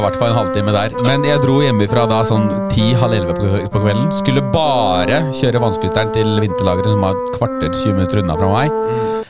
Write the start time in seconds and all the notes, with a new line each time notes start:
0.00 C4
0.92 B3
1.87 A3
2.32 G3
2.76 F3
3.70 G3
4.61 C3
5.53 A3
6.46 B3
7.41 C4
8.32 A3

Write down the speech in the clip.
i hvert fall en halvtime der. Men jeg dro hjemmefra da sånn ti-halv elleve på kvelden. Skulle bare kjøre vannskutteren til vinterlageret, som var et kvarter 20 minutter unna fra meg.